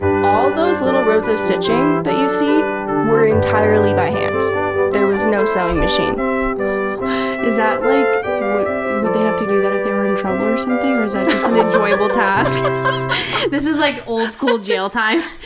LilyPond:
<<
  \new Staff \with { instrumentName = "trumpet" } { \time 4/4 \tempo 4 = 146 b'4. c''8 d''4 b'4 | c''4 a'4 b'4 a'4 | g'2 d''2 | e''8 d''8 c''4 d''4 e''4 |
d''4 e''2 f''4 | g''8 f''8 e''4 d''2~ | d''4 e''4 f''4 e''4 | d''2 c''2 | }
  \new Staff \with { instrumentName = "horn" } { \time 4/4 g'2 a'4 g'4~ | g'4 a'4. g'4 fis'8 | d'2 g'2~ | g'4 a'4 g'2~ |
g'2 c''2 | d''4. c''4. b'4~ | b'4 c''4 d''4 c''4~ | c''4 b'4 g'2 | }
  \new Staff \with { instrumentName = "trombone" } { \time 4/4 d'1 | e'4 d'2~ d'8 c'8 | b2~ b8 c'8 d'8 b8 | c'8 d'8 e'4 d'4 c'4 |
g4 c'4 g'4 a'4 | g'2 a'4 g'4~ | g'1 | a'4 g'8 f'8 e'2 | }
  \new Staff \with { instrumentName = "tuba" } { \time 4/4 g,4 g4 fis4 g8 f8 | e4 fis4 g4 d4 | g,2 g8 a8 b8 g8 | c'8 b8 a4 b4 c'4 |
b4 c'4. b8 a4 | b4 c'4 f4 g4~ | g4 c'4 b4 c'4 | f4 g4 c2 | }
>>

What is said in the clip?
all those little rows of stitching that you see were entirely by hand. There was no sewing machine. Is that like would would they have to do that if they were in trouble or something, or is that just an enjoyable task? this is like old school jail time.